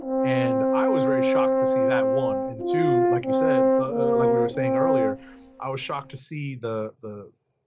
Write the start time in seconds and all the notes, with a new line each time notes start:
0.00 C4
2.59 F4
3.21 C4
3.87 A#3
4.53 C4